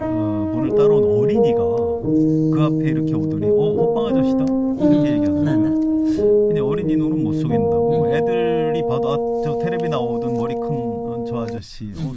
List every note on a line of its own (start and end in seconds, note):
0.00 0.67 D#4
0.68 1.34 G#3
1.34 2.02 A#3
2.04 3.40 D#3
3.40 3.74 G#3
3.76 4.08 A#3
4.08 4.76 C4
4.79 5.45 D4
5.45 6.14 D#4
6.16 6.80 G#3
6.80 7.48 D#3
7.49 11.58 A#3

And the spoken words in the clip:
어, 분을 따라온 어린이가 그 앞에 이렇게 오더니 어 호빵 아저씨다 이렇게 얘기하더라고요. 네네. 근데 어린이 눈은 못 속인다고 음. 애들이 봐도 아, 저 텔레비 나오던 머리 큰 저 아저씨 어, 음.